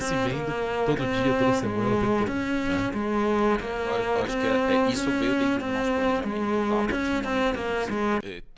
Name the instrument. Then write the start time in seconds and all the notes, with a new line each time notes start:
cello
0.00 C4
0.31 A#3
0.98 C4
1.62 G#3
2.27 C#4
2.93 G#3
3.60 A#3
4.27 C4
4.95 C#4
5.60 C4
6.23 G#3
6.91 C#4
7.24 C4
7.54 A#3
7.89 G#3